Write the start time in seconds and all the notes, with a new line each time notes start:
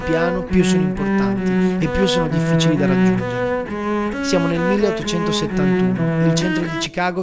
0.00 B3
0.50 F#3
0.96 G3
1.36 F#3
1.84 B3
2.30 E3
2.75 F#3
3.19 B3
3.68 G#3
4.12 C#4
4.55 B3
4.79 A3
5.03 G#3
5.50 F#3
5.97 E3
6.41 D#4
6.66 E4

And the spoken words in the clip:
piano, più sono importanti e più sono difficili da raggiungere. Siamo nel 1871, il centro di Chicago